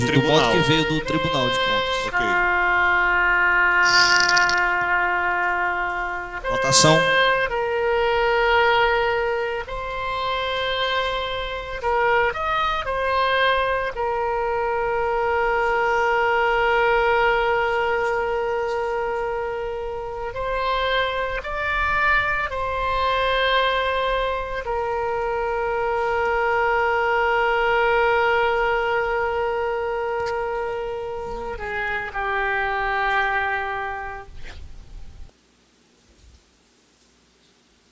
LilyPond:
\new Staff \with { instrumentName = "oboe" } { \time 4/4 \tempo 4 = 56 ais'4 c''4 f'2~ | f'2 c''4 ais'4~ | ais'4 c''2 ais'8 dis''8 | c''4 ais'2.~ |
ais'2. c''4 | d''4 c''2 ais'4~ | ais'1~ | ais'4. gis'8 g'2 | }